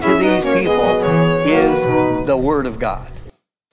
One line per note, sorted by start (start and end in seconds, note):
0.00 0.22 C#4
0.00 0.19 E4
0.00 0.20 G#4
0.00 0.22 E5
0.19 0.42 B3
0.19 0.40 D#4
0.19 0.62 F#4
0.19 0.42 D#5
0.40 0.62 A#3
0.40 0.61 C#4
0.40 0.63 C#5
0.62 0.83 G#3
0.62 1.45 B3
0.62 1.46 G#4
0.62 1.02 D#5
0.83 1.04 F#3
1.02 1.46 E3
1.02 1.64 C#5
1.46 1.85 F#3
1.46 1.87 A#3
1.46 2.29 F#4
1.67 2.29 B4
1.85 2.26 B2
1.85 2.29 D#4